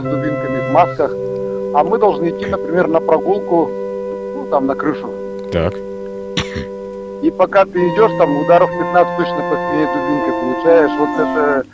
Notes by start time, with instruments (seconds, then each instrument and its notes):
0.00 tuba C3, trombone G4, horn C5, trumpet E5
0.97 tuba G3, horn B4, trumpet D5
7.75 tuba E3, horn C5, trumpet A#5
8.70 tuba F3, trombone F4, trumpet A5
9.67 tuba F4
10.19 tuba E4
10.63 tuba D4, horn F5
11.13 tuba C4, horn E5